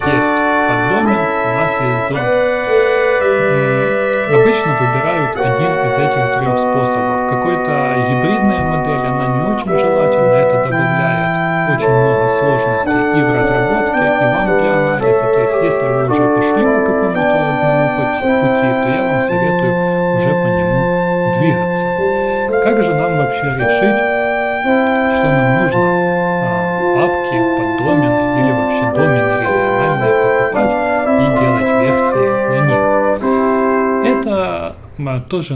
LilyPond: <<
  \new Staff \with { instrumentName = "trumpet" } { \time 4/4 \tempo 4 = 56 d''4 e''4 fis''4 e''4~ | e''4 fis''4 dis''2~ | dis''4 e''4 g''4 a''4 | fis''4 g''8 fis''8 e''4 d''4 |
g''2 a''2~ | a''4 f''4 g''2 | a''2. g''4~ | g''8 f''8 e''4 d''4 c''4 | }
  \new Staff \with { instrumentName = "horn" } { \time 4/4 a'2 d''2~ | d''4 cis''4 b'2~ | b'2. cis''4 | a'4 d''8 b'8 cis''4 a'4 |
d''4 c''2.~ | c''2 d''4 c''4~ | c''2 d''4. b'8 | c''8 d''4 c''4 b'8 g'4 | }
  \new Staff \with { instrumentName = "trombone" } { \time 4/4 fis'4 e'4 b'2 | a'4 fis'2.~ | fis'4 b4 e'2 | d'2 a'8 g'8 fis'8 e'8 |
d'4 e'4 f'2~ | f'2. e'4 | f'2. g'8 f'8 | e'8 d'8 e'16 f'16 e'16 f'16 g'8 d'8 e'4 | }
  \new Staff \with { instrumentName = "tuba" } { \time 4/4 d'4 cis'4 b8 a8 g4 | a4 ais4 b2~ | b4 g8 fis8 e4 a4 | d'8 cis'8 b8 g8 a4 d'8 c'8 |
b4 c'4 f2~ | f8 g8 a4 ais4 c'4 | f4 f'8 e'8 d'8 c'8 b8 g8 | a8 b8 c'4 g4 c'4 | }
>>